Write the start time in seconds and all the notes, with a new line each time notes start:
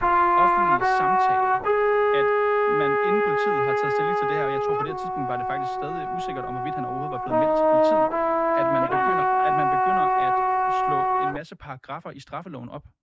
0.01 F4
0.80 F#4
1.64 G#4
4.86 F#4
7.30 D#4
8.10 E4
8.90 F#4